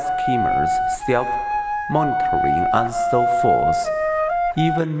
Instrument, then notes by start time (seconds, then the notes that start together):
flute
0.00 F#5
0.99 G#5
1.93 F#5
2.91 F5
3.84 D#5
4.29 F5
4.55 F#5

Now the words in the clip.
schemas, self monitoring, and so forth. Even